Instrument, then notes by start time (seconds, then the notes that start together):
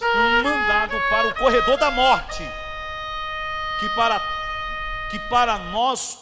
oboe
0.01 A#4
0.44 G#4
0.89 C#5
1.35 D#5
1.76 F5
2.28 D#5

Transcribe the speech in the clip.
mandado para o corredor da morte, que para, que para nós